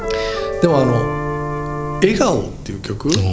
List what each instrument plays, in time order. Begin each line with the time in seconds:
0.00 tuba A3, trombone E4, horn C#5, trumpet E5
0.33 trombone G4, trumpet D5
0.68 tuba D3, trombone F4, horn A4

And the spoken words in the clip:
でもあの「笑顔」っていう曲、う